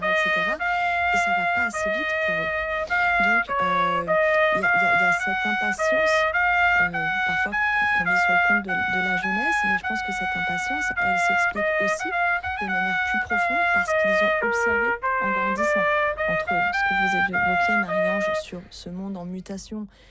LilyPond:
\new Staff \with { instrumentName = "trumpet" } { \time 4/4 \tempo 4 = 104 dis''4 f''2 dis''4~ | dis''4 f''4 cis''4 dis''4 | f''4 fis''4 dis''4 f''4 | fis''4 gis''4 f''4 fis''4 |
gis''4 fis''2 f''4 | dis''8. fis''16 f''8 fis''16 gis''16 fis''4 f''4 | dis''4 ais'4 c''4 d''4 | dis''8 f''8 g''4 f''4 dis''4 | }